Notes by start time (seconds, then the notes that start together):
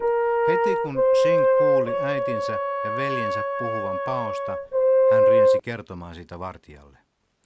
0.00 A#4
0.94 C5
1.85 C#5
4.71 C5